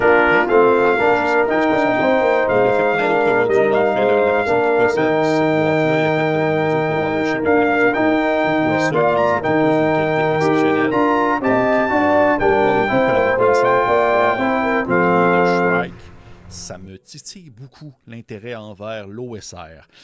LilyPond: <<
  \new Staff \with { instrumentName = "trumpet" } { \time 4/4 \tempo 4 = 121 ais'4 f''2 g''4~ | g''4 f''2 dis''8 f''8~ | f''2 g''2~ | g''2. f''4 |
g''2 f''8 ais''8 g''4~ | g''2 ais''4 a''4~ | a''4 g''2 f''8 g''8~ | g''2 f''2 | }
  \new Staff \with { instrumentName = "horn" } { \time 4/4 f'2 ais'2 | c''2 ais'2 | c''4 ais'2.~ | ais'1~ |
ais'4. c''8 d''4 ais'4~ | ais'2. dis''4 | d''4 ais'4 c''2 | d''4 c''8 ais'8 a'2 | }
  \new Staff \with { instrumentName = "trombone" } { \time 4/4 d'4 c'4 d'4 dis'4~ | dis'2 d'4 dis'4~ | dis'4 d'4 dis'2~ | dis'2. ais4 |
dis'2 f'4 dis'4~ | dis'4 g'4 f'4 g'4 | fis'4 d'4 e'4 f'4~ | f'4 e'4 c'2 | }
  \new Staff \with { instrumentName = "tuba" } { \time 4/4 ais4 a4 ais4 dis'8 d'8 | c'8 ais8 gis2 g4 | gis4 ais4 dis2~ | dis2 dis'4 d'4 |
dis'4 dis4 ais4 dis4~ | dis4 dis'4 d'4 c'4 | d'4 g4 c'8 ais8 a4 | ais4 c'4 f2 | }
>>